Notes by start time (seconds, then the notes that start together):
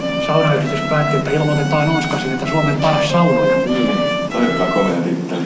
0.00 D5
0.65 E5
1.24 F#5
2.45 E5
2.78 D5
3.08 C5
3.66 D5
4.30 E5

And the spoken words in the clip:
saunayhdistys päätti, että ilmoitetaan Onskasin, että Suomen paras saunoja. Mm. Toi on kyllä komea titteli.